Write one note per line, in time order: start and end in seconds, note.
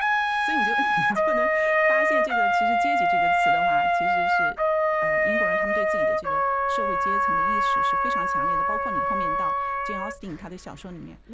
0.00 1.13 G#5
1.15 2.28 D#5
2.29 4.55 F5
4.57 6.24 D#5
6.24 10.20 C#5